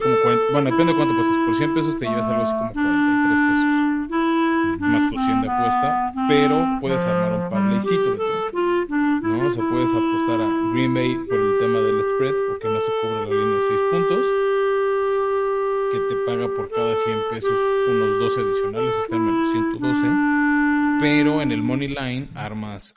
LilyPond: \new Staff \with { instrumentName = "clarinet" } { \time 4/4 \tempo 4 = 88 a'4 e'2 a4 | d'2 e'4 d'8 c'8 | b4 c'4 f4 g8 g'8 | a'8 f'8 d'8 e'16 f'16 e'2~ |
e'8 g'2 a'4 g'8~ | g'1~ | g'8 a'4 g'2 a'8 | e'4 d'2. | }